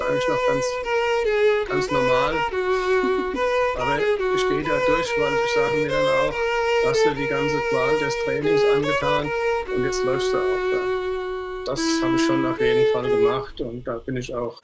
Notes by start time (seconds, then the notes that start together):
0.00 B4
0.83 A#4
1.24 G#4
1.68 F#4
1.87 B4
2.30 A#4
2.51 F#4
3.35 B4
3.79 A#4
3.98 G#4
4.19 F#4
4.63 B4
5.05 A#4
5.88 C5
6.30 A#4
6.93 A4
7.15 A#4
8.42 G#4
8.83 C#5
9.01 B4
9.23 A#4
9.66 F#4
11.75 E4
12.58 A4
13.03 G#4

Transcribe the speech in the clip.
du eigentlich noch ganz, ganz normal. Aber ich gehe da durch, weil ich sage mir dann auch, hast du die ganze Qual des Trainings angetan und jetzt läufst du auch. Das habe ich schon auf jeden Fall gemacht und da bin ich auch